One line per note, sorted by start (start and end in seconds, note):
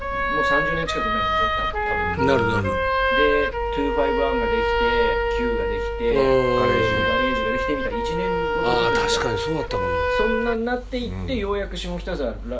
0.00 0.86 C#5
0.86 1.73 D#5
1.73 2.17 G#4
2.17 2.61 A#4
2.64 3.52 C5
3.52 6.14 A#4
6.14 7.90 C5
7.90 9.67 A#4
9.69 10.56 B4